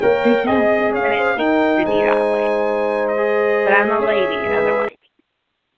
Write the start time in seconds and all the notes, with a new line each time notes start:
0.00 A#3 A#4 C#5 G5
0.46 C4 G#4 D#5
0.91 C#4 C#5 F5
1.17 C5
1.36 D#4 A#4 G5
1.84 G#3 C5 G#5
3.07 D#5
3.17 G#4
3.98 C#4 C#5 E5
4.45 G#3 B4